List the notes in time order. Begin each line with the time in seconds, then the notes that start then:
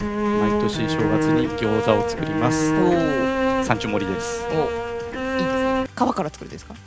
0.00 G#3
0.74 D#3
1.44 A#3
2.19 D#3
2.94 C4
3.66 A#3
5.14 C4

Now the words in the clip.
毎年正月に餃子を作ります。おお山中盛りです。おいいですね。皮から作るんですか？